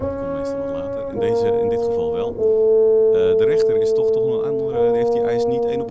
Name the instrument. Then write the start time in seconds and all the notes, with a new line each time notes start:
tuba
0.00 C#4
1.15 A#3
2.37 A3
4.72 A#3